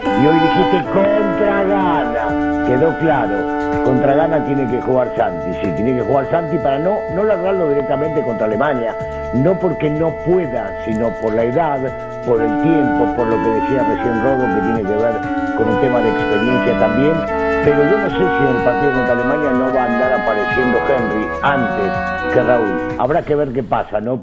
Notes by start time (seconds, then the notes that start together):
0.00 B3 D4 B4 G5
0.83 C#4 E4 A4 E5
1.62 D4 F#5
3.32 D3
4.93 A3 C#4 E5
12.33 D4 F#5
13.14 C#4 E4 A5
13.57 D4
13.96 E4 G5
14.36 A3 C#4
14.80 D4 F#5
15.22 C#4
15.60 B3 B4
16.03 A3
16.44 G3 E5
17.27 A3 C#4 A4
17.68 G4
18.08 A#3 F#4 F#5
18.91 B3 D#5
19.73 G#3 G#4
20.55 E3 C#5
21.39 F#3 A#3 F#4
22.19 B2 D#4 B4